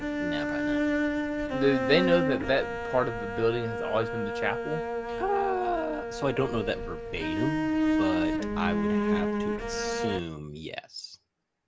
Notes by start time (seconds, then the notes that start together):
0.00 D4
1.49 C4
2.42 A#3
7.20 D#4
8.39 G#3
9.59 A#3